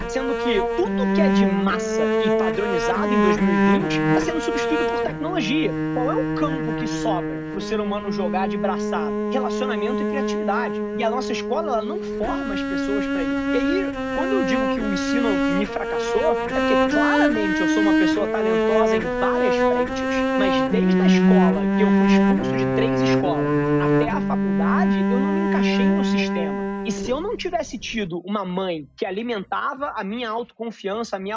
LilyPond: \new Staff \with { instrumentName = "cello" } { \time 4/4 \tempo 4 = 71 ais4 g4 a4 ais8 gis8 | g8 dis8 ais4 dis2~ | dis4 gis2.~ | gis2~ gis8 cis'4.~ |
cis'8 c'4 cis'4 ais4 c'8 | d'8 dis'4 a4 b4 c'8~ | c'8 fis4 g4 c4 d8~ | d8 g2.~ g8 | }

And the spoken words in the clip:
Sendo que tudo que é de massa e padronizado em 2020 está sendo substituído por tecnologia. Qual é o campo que sobra para o ser humano jogar de braçada? Relacionamento e criatividade. E a nossa escola ela não forma as pessoas para isso. E aí, quando eu digo que o ensino me fracassou, é porque claramente eu sou uma pessoa talentosa em várias frentes, mas desde a escola que eu fui expulso de três escolas até a faculdade, eu não me encaixei no sistema. E se eu não tivesse tido uma mãe que alimentava a minha autoconfiança, a minha